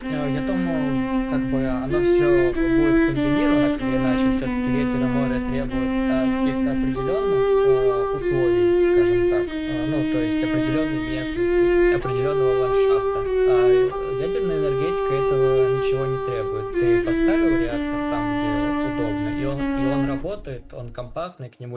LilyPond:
\new Staff \with { instrumentName = "viola" } { \time 4/4 \tempo 4 = 95 c'2. f'4 | e'4 d'4 c'4 b4~ | b4 c'2 g'4~ | g'4 f'2 dis'4~ |
dis'2 f'4 g'4~ | g'4 fis'4 g'2~ | g'2~ g'8 f'8 e'4 | d'2. cis'4 | }